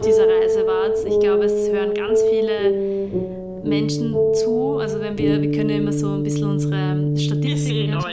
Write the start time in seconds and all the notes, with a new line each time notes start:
0.00 A3
1.04 G#3
2.06 A3
2.58 G3
3.12 F#3
3.63 D3
4.12 A3
5.18 D3